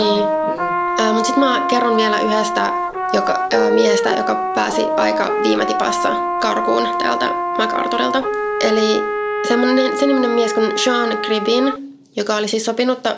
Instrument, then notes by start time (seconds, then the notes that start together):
trombone
0.00 D#4
0.57 F4
2.93 F#4
3.51 A#4
4.08 F#4
4.72 D#4
5.27 G#4
5.58 F#4
5.85 F4
8.22 G#4